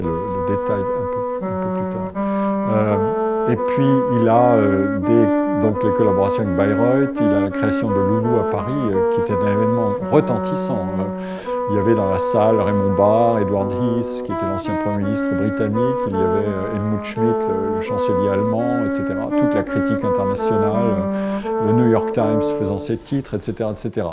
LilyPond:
\new Staff \with { instrumentName = "bassoon" } { \time 4/4 \tempo 4 = 84 b2 fis4 g4 | a4 b4 cis'4 d'4 | b4 cis'4 d'8 cis'8 b8 a8 | gis8 ais8 b4 fis2 |
b2. b,4 | e'8 dis'8 cis'4 b8 a8 gis4 | a4 b4 cis'4 d'8 cis'8 | b8 a8 g4 a4 d4 | }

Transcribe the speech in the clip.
le, le, détail un peu, un peu plus tard. Et puis, il a euh, donc les collaborations avec Bayreuth, il a la création de Loulou à Paris, euh, qui était un événement retentissant. Euh. il y avait dans la salle Raymond Barre, Edward Heath, qui était l'ancien Premier ministre britannique, il y avait Helmut Schmidt, le, chancelier allemand, etc. Toute la critique internationale, le New York Times faisant ses titres, etc. etc.